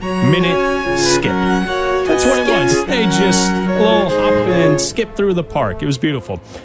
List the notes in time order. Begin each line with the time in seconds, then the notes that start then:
0.00 F#3 F#4 C#5 A#5
0.40 C#4 G#5
0.84 C#3 F4
1.02 B4
1.22 F#3 C#4 A#4 F#5
1.65 A#3 F#4 C#5
2.05 B3 D#5 G#5
2.44 C#4 F4 C#5
2.68 G#4
2.85 F#3 C#4 A#4 F#5
3.65 F#4 C#5
3.87 F4
4.07 G#3 D#4 G#4 C5
4.48 C#3 F4 C#5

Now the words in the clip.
minute skip. That's what it was. They just a little hop and skip through the park. It was beautiful.